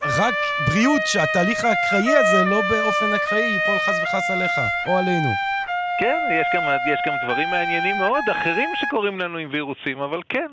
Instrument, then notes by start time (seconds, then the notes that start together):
trumpet
0.01 D5
0.82 D#5
1.63 F5
2.05 D#5
2.45 D5
3.26 D#5
4.04 F5
4.85 G5
5.67 F5
7.29 G5
8.13 G#5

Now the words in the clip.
רק בריאות, שהתהליך האקראי הזה לא באופן אקראי ייפול חס וחס עליך, או עלינו. כן, יש גם, יש גם דברים מעניינים מאוד אחרים שקורים לנו עם וירוסים, אבל כן,